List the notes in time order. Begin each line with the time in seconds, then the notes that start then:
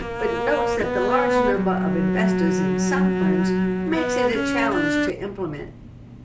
0.00 A#3
0.82 B3
1.55 F#3
3.93 B3
4.33 C#4
4.72 D4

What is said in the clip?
but notes that the large number of investors in some funds makes it a challenge to implement.